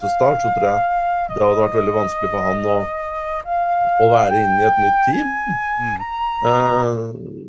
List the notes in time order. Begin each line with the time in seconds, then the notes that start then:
0.00 F5
1.28 D#5
3.44 F5
4.29 G5
5.12 G#5
5.98 A#5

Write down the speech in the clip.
til Start, så tror jeg det hadde vært veldig vanskelig for han å, å være inne i et nytt team. Mm. Eh,